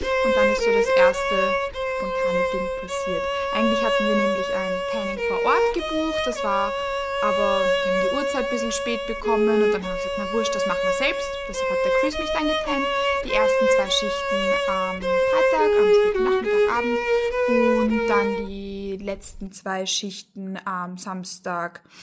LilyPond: \new Staff \with { instrumentName = "violin" } { \time 4/4 \tempo 4 = 104 c''4 ais'8 c''8 cis''4 c''4~ | c''4 cis''2.~ | cis''4 ais'4 dis''4 cis''4~ | cis''1 |
gis'4 cis''2. | c''4 dis''4 cis''4 c''4 | cis''2 c''4 gis'4 | fis'8 gis'8 ais'4 b'4 ais'4 | }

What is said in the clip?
Und dann ist so das erste spontane Ding passiert. Eigentlich hatten wir nämlich ein Tanning vor Ort gebucht, das war aber wir haben die Uhrzeit ein bisschen spät bekommen und dann haben wir gesagt, na wurscht, das machen wir selbst. Deshalb hat der Chris mich dann getannt. Die ersten zwei Schichten am Freitag, am späten Nachmittag, Abend und dann die letzten zwei Schichten am Samstag